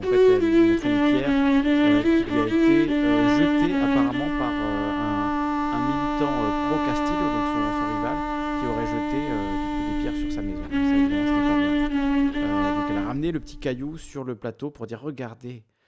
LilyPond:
\new Staff \with { instrumentName = "viola" } { \time 4/4 \tempo 4 = 146 fis'4 e'4 d'4 cis'4 | d'4 e'8 d'8 e'4 d'4~ | d'4 cis'4 d'2~ | d'1~ |
d'1~ | d'1~ | d'2 cis'4 d'4~ | d'4 cis'4 d'2 | }